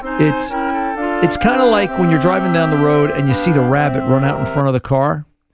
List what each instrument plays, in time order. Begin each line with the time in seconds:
0.00 bassoon C4, clarinet D#4, oboe C5, flute G#5
0.48 bassoon C#4, clarinet E4, oboe A#4, flute G5
0.72 oboe A4
0.95 bassoon D4, clarinet F4, flute F5
1.38 bassoon B3, clarinet D4, oboe G4
1.87 clarinet C4, bassoon C4, flute E5
2.33 bassoon C3
2.79 bassoon C4
3.25 bassoon B3, clarinet D4, flute F5
3.71 clarinet C4, bassoon C4, flute E5
4.20 bassoon C3, oboe A#4